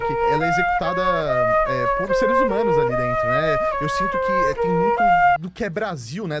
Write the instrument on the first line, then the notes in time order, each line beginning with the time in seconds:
flute
0.00 A#4
0.40 F5
0.82 C#5
1.25 D#5
1.65 C#5
2.08 C5
2.48 A#4
2.89 D#5
3.71 C#5
4.12 C5
4.56 A#4
4.97 F5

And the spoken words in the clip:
Que ela é executada é, por seres humanos ali dentro, né? Eu sinto que é, tem muito do que é Brasil, né?